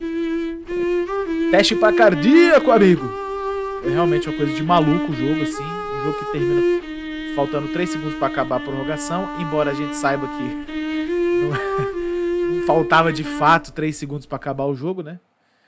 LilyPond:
\new Staff \with { instrumentName = "viola" } { \time 4/4 \tempo 4 = 141 e'4. f'4 g'8 e'4 | f'4 d'4 dis'4 g'4~ | g'4 f'4 dis'4 d'4 | dis'4 gis'2 f'4 |
dis'1 | d'1~ | d'4 dis'4 f'4 g'4 | f'2~ f'8 dis'8 d'4 | }